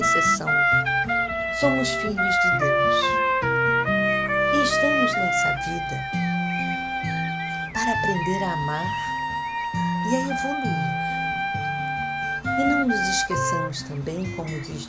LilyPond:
\new Staff \with { instrumentName = "trumpet" } { \time 4/4 \tempo 4 = 140 e''4 f''4 g''8 f''8 e''4~ | e''4 f''4 d''4 c''4 | ais'4 dis''4 d''4 dis''4 | f''4 g''2.~ |
g''2 a''4 ais''4~ | ais''1 | g''1~ | g''4 f''4 g''4 c''4 | }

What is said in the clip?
exceção, somos filhos de Deus. E estamos nessa vida para aprender a amar e a evoluir. E não nos esqueçamos também, como diz